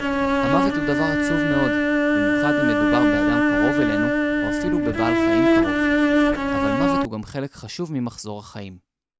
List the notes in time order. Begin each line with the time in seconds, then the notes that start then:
0.00 C#4
0.70 D4
4.94 E4
5.63 D4
6.35 C#4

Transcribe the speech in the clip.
המוות הוא דבר עצוב מאוד, במיוחד אם מדובר באדם קרוב אלינו, או אפילו בבעל חיים קרוב. אבל מוות הוא גם חלק חשוב ממחזור החיים.